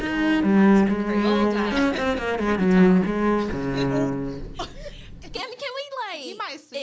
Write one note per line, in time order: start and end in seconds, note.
0.00 0.43 D#4
0.43 0.87 G3
0.88 1.71 G#3
1.71 1.93 C#4
1.96 2.17 C4
2.17 2.38 A#3
2.38 2.58 G#3
2.58 3.02 F#3
3.05 3.49 G#3
3.51 4.39 C#3